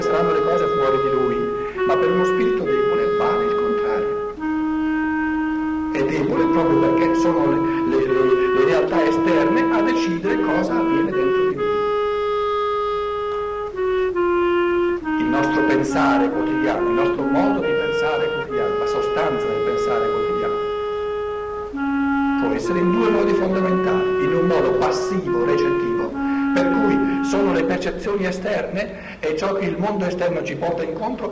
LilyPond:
\new Staff \with { instrumentName = "clarinet" } { \time 4/4 \tempo 4 = 69 gis'2 fis'4 gis'4~ | gis'4 dis'2~ dis'16 e'8.~ | e'4~ e'16 fis'4 e'4. dis'16~ | dis'16 e'8 fis'8 gis'2~ gis'8 fis'16~ |
fis'16 f'4 dis'4 cis'8 dis'8 f'8 cis'16~ | cis'16 ais'4 gis'2~ gis'8.~ | gis'4 cis'4 f'4 fis'4~ | fis'4 f'4 cis'2 | }